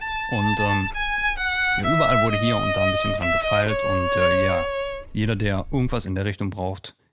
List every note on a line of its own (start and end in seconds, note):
0.00 0.92 A5
0.94 1.36 G#5
1.36 1.82 F#5
1.83 2.29 E5
2.29 3.20 D#5
3.21 3.42 E5
3.42 3.65 D#5
3.67 5.04 C#5